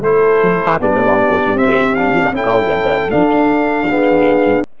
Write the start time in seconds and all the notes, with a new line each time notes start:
0.00 A3 E4 A4 C5
0.79 B3 D4 G4 D5
1.53 C4 E5
1.95 D4 F5
2.32 C#4 E4 A4 G5
3.09 D4 F5
3.87 B3 G#4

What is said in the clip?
新巴比伦王国军队与伊朗高原的米底组成联军，